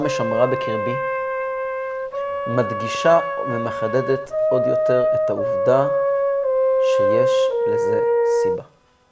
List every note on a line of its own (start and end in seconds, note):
0.01 2.11 C5
2.11 4.26 C#5
4.30 5.36 D#5
5.36 6.43 C#5
6.43 7.50 C5
7.50 8.57 A#4